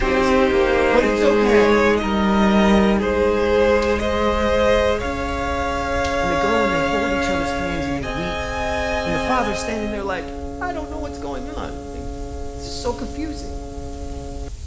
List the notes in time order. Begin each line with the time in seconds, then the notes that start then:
0.00 C4 D#4 G4 C5
0.50 A#3
1.00 G#3 G#4
1.46 C#5
1.96 G3 A#4 D#5
2.99 G#3 G#4 C5
3.99 G#4 C5 D#5
4.99 C#4 C#5 F5
8.02 C4 D#5 G#5
9.99 C#4 C#5 F5